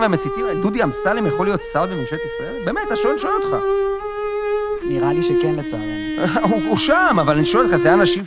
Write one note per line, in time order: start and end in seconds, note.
0.00 0.78 G4
0.79 1.59 G#4
1.59 2.79 A#4
2.81 3.19 G#4
3.19 3.99 G4
3.99 4.79 G#4
4.81 5.58 F4
5.58 7.37 D#4
7.37 8.17 F4